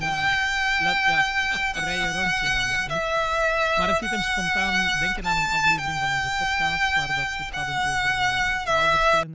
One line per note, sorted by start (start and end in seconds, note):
0.00 1.73 G5
1.73 2.88 F#5
2.89 4.02 E5
4.02 5.17 F#5
5.24 5.78 A5
5.78 7.51 G5
7.53 8.65 F#5
8.65 9.23 E5